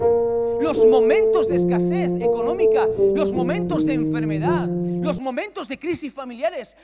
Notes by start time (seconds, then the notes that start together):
0.00 A#3
0.75 A3
1.48 F3
2.20 A#3
2.57 A3
2.97 G3
3.35 F3
3.68 D#3
4.42 F3